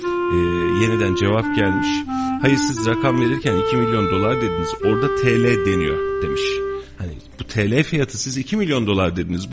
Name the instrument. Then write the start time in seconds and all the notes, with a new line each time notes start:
clarinet
0.00 F4
1.38 D4
2.04 C4
2.38 D4
2.73 E4
3.43 A4
4.80 G4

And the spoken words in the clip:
Ee, yeniden cevap gelmiş. Hayır siz rakam verirken 2 milyon dolar dediniz. Orada TL deniyor demiş. Hani bu TL fiyatı siz 2 milyon dolar dediniz.